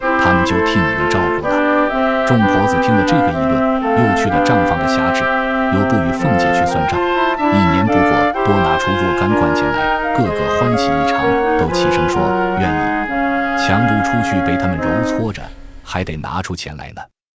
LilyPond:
<<
  \new Staff \with { instrumentName = "flute" } { \time 4/4 \tempo 4 = 126 c''2. d''4 | e''4 g''4. f''8 e''4 | f''2 e''2~ | e''4 f''4 g''8 a''4.~ |
a''8 f''4 g''4 gis''4.~ | gis''8 g''8 f''8 dis''4 f''4 fis''8~ | fis''8 gis''4 fis''2 f''8~ | f''2. dis''4 | }
  \new Staff \with { instrumentName = "oboe" } { \time 4/4 g'4 a'2 g'4~ | g'1 | a'4 g'2.~ | g'4 a'4 ais'8 c''4 e''8~ |
e''8 d''4 c''2 ais'8~ | ais'4. c''4 cis''4.~ | cis''8 b'4 ais'4 gis'4.~ | gis'1 | }
  \new Staff \with { instrumentName = "clarinet" } { \time 4/4 e'2 f'4 d'4 | c'4 d'8 c'8 d'4 c'4~ | c'4 d'4 c'2~ | c'2~ c'8 f'4 e'8~ |
e'8 a'4 g'4 f'4.~ | f'8 dis'4 gis'2 cis'8 | dis'8 f'2 dis'4 cis'8~ | cis'2. dis'4 | }
  \new Staff \with { instrumentName = "bassoon" } { \time 4/4 c'4 a2 b4 | c'4 b2 c'4 | a4 b4 c'2 | c4 f4. f'8 e'8 d'8 |
cis'8 d'4 e'4 f'4 d'8~ | d'8 dis'4 gis4 cis'4 ais8~ | ais8 f4 fis4 gis4 cis8~ | cis2 cis'4 c'4 | }
>>